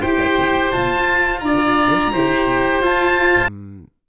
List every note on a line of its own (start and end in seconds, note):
0.00 0.73 E4
0.00 0.72 G4
0.00 1.40 C5
0.00 0.70 G5
0.71 2.12 F4
0.71 1.41 F4
0.71 1.39 A5
1.39 2.11 D4
1.39 2.12 D5
1.39 2.79 A#5
2.12 2.80 E4
2.12 2.82 G4
2.12 3.48 C5
2.80 3.48 F4
2.80 3.48 A5